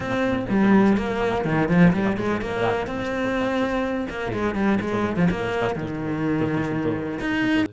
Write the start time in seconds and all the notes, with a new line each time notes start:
0.00 C4
0.49 G3
0.97 A#3
1.44 D#3
1.68 F3
1.93 G3
2.17 G#3
2.41 A#3
2.86 C4
4.09 A#3
4.32 G#3
4.54 G3
4.80 G#3
5.16 F3
5.30 A#3
5.75 D#3
7.20 D#4